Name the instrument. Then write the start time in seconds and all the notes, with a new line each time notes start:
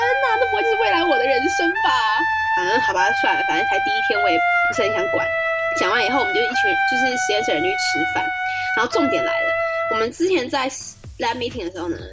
trumpet
0.00 G5
1.74 A5
2.96 G5
4.14 F5
4.74 E5
5.92 F#5
6.53 G5
7.11 F#5
8.91 E5